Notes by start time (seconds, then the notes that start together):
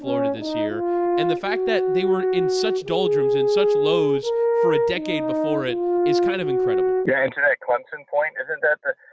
0.00 C#4
0.39 D#4
0.69 F4
1.43 F#4
2.85 G#4
4.23 A#4
4.93 D#4
5.66 F4
6.36 F#4